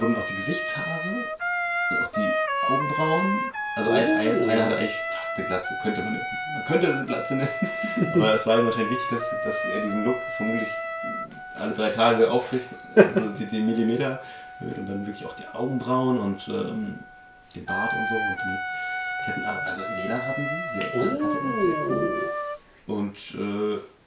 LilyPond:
\new Staff \with { instrumentName = "trumpet" } { \time 4/4 \tempo 4 = 85 dis''2 f''4 dis''8 cis''8 | c''4 gis''4 e''2 | fis''2 e''2 | cis''4 dis''4 e''2 |
fis''1~ | fis''1~ | fis''4 g''4 fis''2 | e''2 cis''4 d''4 | }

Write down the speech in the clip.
wurden auch die Gesichtshaare und auch die Augenbrauen, also ein, ein, Oh. einer hatte eigentlich fast eine Glatze, könnte man jetzt, man könnte eine Glatze nennen, aber es war ihm wahrscheinlich wichtig, dass, dass er diesen Look vermutlich alle drei Tage aufricht, also die, die Millimeter erhöht und dann wirklich auch die Augenbrauen und ähm, den Bart und so und ich hatte, also WLAN hatten sie, sehr, hatte er, sehr cool. Oh. Und äh,